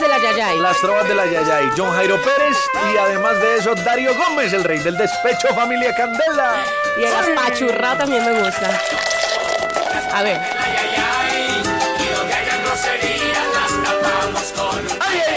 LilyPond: \new Staff \with { instrumentName = "trumpet" } { \time 4/4 \tempo 4 = 134 d''4 cis''4 b'4 a'4 | b'4 cis''4 c''4 d''4 | e''2. f''4~ | f''2 d''2~ |
d''4 e''4 f''4 e''4~ | e''2 fis''2~ | fis''2 a''4 fis''4~ | fis''4 e''8 d''8 cis''4 d''4 | }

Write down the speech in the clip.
de la Yayay. Las trovas de la Yayay. John Jairo Pérez. Y además de eso, Darío Gómez, el rey del despecho, familia Candela. Y el apachurrado también me gusta. A ver groserías las tapamos con. ¡Ay, ay,